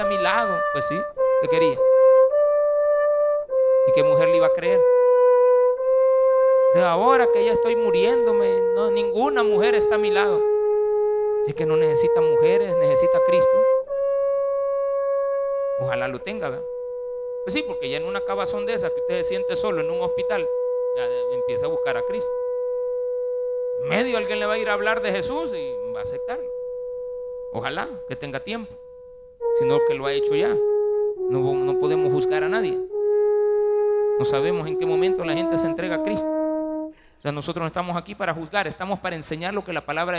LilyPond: \new Staff \with { instrumentName = "horn" } { \time 4/4 \tempo 4 = 52 d''4 c''16 b'16 c''8 d''4 c''4 | b'4 c''4 ais'2 | gis'2 ais'4 c''4 | cis''2 b'2~ |
b'1~ | b'1~ | b'4. ais'8 gis'4 fis'4~ | fis'8 gis'4. fis'8 e'8 dis'4 | }